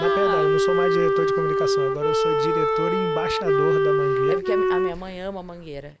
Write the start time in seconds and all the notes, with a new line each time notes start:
0.00 G4
1.99 A4
3.44 G4
4.41 F#4